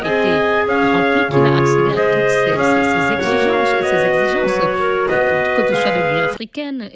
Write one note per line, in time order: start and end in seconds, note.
0.00 0.66 C4
0.00 1.30 G#4
0.00 0.63 D#5
0.00 0.66 G#5
0.66 1.29 C#4
0.66 1.30 C#5
0.66 1.31 F5
1.29 1.89 C#3
1.29 1.92 F4
1.29 1.93 G#4
1.29 1.94 C#5
1.89 2.52 G#3
1.89 3.18 G#4
1.89 2.56 C5
1.96 2.58 D#5
2.55 3.18 C#4
2.55 4.12 C#5
2.55 3.19 F5
3.19 3.83 A#3
3.19 5.72 F#4
3.19 3.50 F#5
3.52 3.82 F5
3.82 4.43 B3
3.82 4.45 D#5
4.12 4.76 B4
4.43 5.06 F#3
4.43 5.07 C#5
4.79 5.08 A#4
5.07 5.72 B3
5.07 6.34 B4
5.07 5.70 D#5
5.71 6.36 G#3
5.71 6.36 G#4
5.71 6.34 F5